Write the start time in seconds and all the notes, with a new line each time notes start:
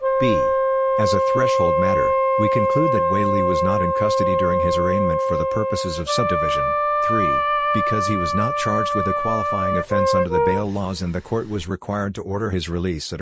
0.00 C5
6.06 D5
9.89 C5
10.26 A#4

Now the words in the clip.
b. As a threshold matter, we conclude that Wei Li was not in custody during his arraignment for the purposes of subdivision 3, because he was not charged with a qualifying offense under the bail laws and the court was required to order his release at